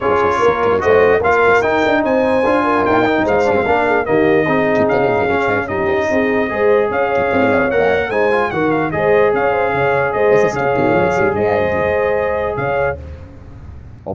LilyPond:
<<
  \new Staff \with { instrumentName = "trumpet" } { \time 4/4 \tempo 4 = 148 cis''2 dis''4 f''4 | g''4 gis''2 g''4 | f''2 dis''2 | f''2 dis''2~ |
dis''4 f''2 fis''4 | gis''4 fis''8 f''8 dis''4 f''4~ | f''4 dis''4 f''2 | dis''2. f''4 | }
  \new Staff \with { instrumentName = "horn" } { \time 4/4 gis'4 ais'4 c''4 ais'4~ | ais'4 c''4. ais'4. | c''4 ais'8 gis'8 g'4 gis'4~ | gis'2 g'4 gis'4 |
c''4 cis''2. | c''4 ais'4 c''4 cis''8 c''8 | cis''4 c''4 cis''2 | c''2. cis''4 | }
  \new Staff \with { instrumentName = "trombone" } { \time 4/4 f'2 fis'4 f'4 | dis'2 f'4. dis'8~ | dis'8 d'16 c'16 d'4 ais4 dis'4~ | dis'4 cis'4 dis'2 |
gis'2. ais'4 | dis'8 f'8 fis'4 gis'2~ | gis'1~ | gis'1 | }
  \new Staff \with { instrumentName = "tuba" } { \time 4/4 cis'4 ais4 a4 ais4 | dis'8 d'8 c'4 d'4 dis'4 | gis4 ais4 dis4 c'4 | cis'2. c'4 |
gis4 cis'4 c'4 ais4 | gis4 dis4 gis4 cis'4 | cis4 gis4 cis8 dis8 f8 g8 | gis2. cis4 | }
>>